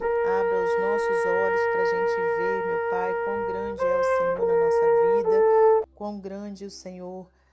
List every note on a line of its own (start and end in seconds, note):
0.01 3.78 A#4
3.78 4.36 C5
4.38 5.24 A#4
5.24 5.82 A4